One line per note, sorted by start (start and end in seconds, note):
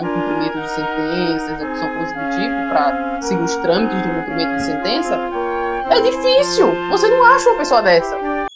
0.00 0.54 D4
0.00 0.53 F4
0.00 1.59 A#4
0.00 0.55 G#5
0.53 2.12 D#4
0.53 1.60 D#4
0.53 1.61 F#5
1.59 2.14 C4
1.59 3.18 G#4
1.59 2.14 G#5
2.14 3.71 C#4
2.14 2.66 C#4
2.14 3.20 F5
2.66 3.19 C4
3.20 3.72 A#3
3.20 3.72 A#4
3.20 4.26 F#5
3.71 4.25 C4
3.71 4.24 D#4
3.71 5.31 G#4
4.24 4.77 C#4
4.24 5.02 C#4
4.24 5.30 F5
4.79 5.84 F4
5.02 5.29 C4
5.30 5.82 A#3
5.30 5.84 C#5
5.30 6.10 G5
5.82 6.35 C4
5.82 6.34 E4
5.82 8.23 C5
6.13 6.39 G#5
6.34 7.43 F3
6.34 7.94 F4
6.34 7.97 A5
7.44 7.96 F4
7.96 8.20 E4
7.96 8.48 G4
7.96 8.48 G5
8.20 8.47 D4
8.20 8.48 D5